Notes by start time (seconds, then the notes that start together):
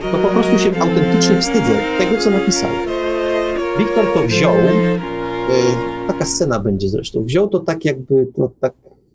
0.00 F#3 F#4 A#4 D#5
0.71 F3 C4 A4 F5
1.43 A#3 C#4 A#4
1.77 C4 D#4
2.14 C#4 F4 G#4
2.54 A#4
2.83 A3 C5 D#5
3.56 A#3 A#4 C#5
4.28 F3 A4 C5
4.62 D#4
4.97 A#2 C#4 F4 A#4